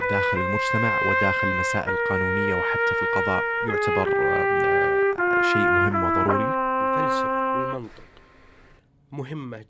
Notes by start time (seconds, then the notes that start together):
0.00 B4
0.35 C5
1.86 A#4
3.67 G#4
4.05 G4
5.18 F4
5.92 E4
6.31 C4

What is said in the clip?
داخل المجتمع وداخل المسائل القانونية وحتى في القضاء يعتبر آه، شيء مهم وضروري؟ الفلسفة والمنطق مهمة